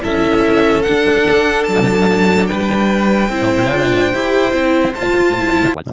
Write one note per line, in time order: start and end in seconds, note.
0.00 0.86 C#4
0.00 0.82 E4
0.00 2.49 A4
0.00 0.82 E5
0.82 3.30 D4
0.82 1.67 D4
0.82 1.63 F#5
1.63 2.50 F#3
1.63 2.46 A5
2.46 3.29 G3
2.46 3.31 B4
2.46 4.93 G5
3.29 3.70 C4
3.29 3.71 E4
3.29 5.74 C5
3.72 4.14 D4
3.72 4.13 F4
4.14 4.53 E4
4.14 4.52 G4
4.52 4.94 C4
4.52 4.93 E4
4.95 5.74 F4
4.95 5.38 F4
4.95 5.74 A5
5.38 5.74 E4